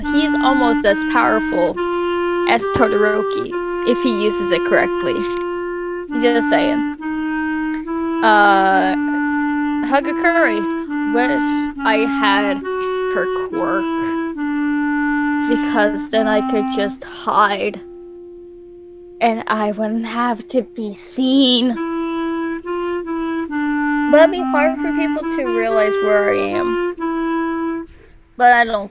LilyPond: \new Staff \with { instrumentName = "clarinet" } { \time 4/4 \tempo 4 = 69 d'4 dis'4 f'4 g'4 | f'2. d'4 | dis'4 e'4 d'4. e'8~ | e'8 d'4 cis'4 fis'4 e'8~ |
e'8 d'2 c'4 f'8~ | f'1~ | f'4 e'4 f'8 e'8 d'4 | c'8 d'8 e'16 f'16 g'4 f'8 e'4 | }